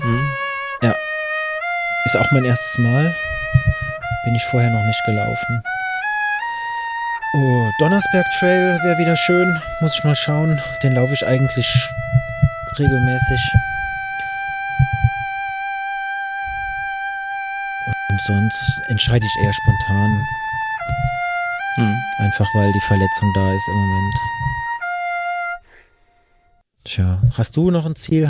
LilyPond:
\new Staff \with { instrumentName = "trumpet" } { \time 4/4 \tempo 4 = 75 cis''4 dis''4 f''4 dis''4~ | dis''4 f''2 fis''8 gis''8 | ais''4 a''4 g''4 f''4 | e''1 |
g''1~ | g''1 | a''2 f''4 g''4 | a''4 ais''2 f''4 | }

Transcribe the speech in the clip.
Hm. Ist auch mein erstes Mal. Bin ich vorher noch nicht gelaufen. Oh, Donnersberg Trail wäre wieder schön. Muss ich mal schauen. Den laufe ich eigentlich regelmäßig. Und sonst entscheide ich eher spontan. Hm. Einfach weil die Verletzung da ist im Moment. Tja, hast du noch ein Ziel?